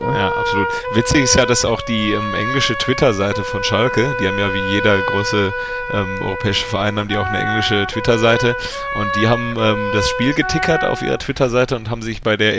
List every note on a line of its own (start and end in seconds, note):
0.00 0.83 A#4
0.83 1.66 B4
1.67 3.29 C#5
3.29 7.04 B4
7.08 7.91 F#4
7.92 8.71 B4
8.71 9.55 C#5
9.56 10.39 B4
10.39 11.23 F#4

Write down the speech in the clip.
Ne? Ja, absolut. Witzig ist ja, dass auch die ähm, englische Twitter-Seite von Schalke, die haben ja wie jeder große ähm, europäische Verein, haben die auch eine englische Twitter-Seite und die haben ähm, das Spiel getickert auf ihrer Twitter-Seite und haben sich bei der